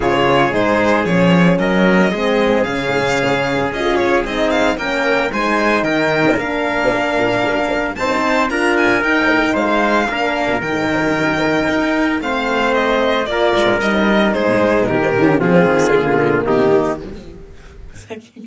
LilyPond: <<
  \new Staff \with { instrumentName = "violin" } { \time 4/4 \tempo 4 = 113 cis''4 c''4 cis''4 dis''4~ | dis''4 f''2 dis''8 cis''8 | dis''8 f''8 g''4 gis''4 g''4 | f''2. a''4 |
ais''8 gis''8 g''4 f''2 | g''2. f''4 | dis''4 d''4 dis''4 c''4 | ais'4 gis'2 g'4 | }
  \new Staff \with { instrumentName = "trumpet" } { \time 4/4 gis'2. ais'4 | gis'1~ | gis'4 ais'4 c''4 ais'4~ | ais'2. c''4 |
ais'2 c''4 ais'4~ | ais'2. c''4~ | c''4 ais'2 gis'4 | g'4 f'2 dis'4 | }
  \new Staff \with { instrumentName = "horn" } { \time 4/4 f'4 dis'4 cis'2 | c'4 cis'2 f'4 | dis'4 cis'4 dis'2 | d'2. dis'4 |
f'4 dis'2 d'4 | dis'2. c'4~ | c'4 f'4 dis'2~ | dis'8 cis'8 c'4 ais2 | }
  \new Staff \with { instrumentName = "cello" } { \time 4/4 cis4 gis4 f4 fis4 | gis4 cis2 cis'4 | c'4 ais4 gis4 dis4 | ais2. c'4 |
d'4 dis'4 gis4 ais4 | dis2 dis'4 a4~ | a4 ais8 gis8 g4 gis4 | dis4 f8 dis8 d4 dis4 | }
>>